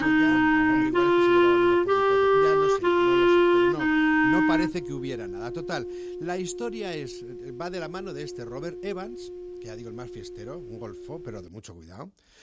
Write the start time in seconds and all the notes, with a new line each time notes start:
0.00 D#4
0.92 F4
1.85 G4
2.81 F4
3.76 D#4
4.68 F4